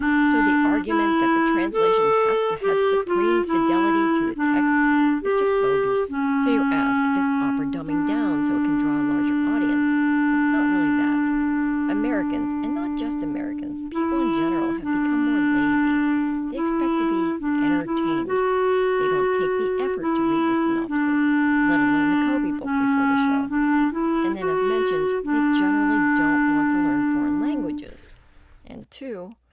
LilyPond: \new Staff \with { instrumentName = "clarinet" } { \time 4/4 \tempo 4 = 69 d'4 e'4 a'4 g'8 f'8 | e'4 d'4 g'4 cis'4~ | cis'4 d'2.~ | d'1 |
e'4 d'2 e'4 | d'8 e'8 fis'2 e'4 | d'2 cis'4 d'8 e'8 | fis'4 d'2. | }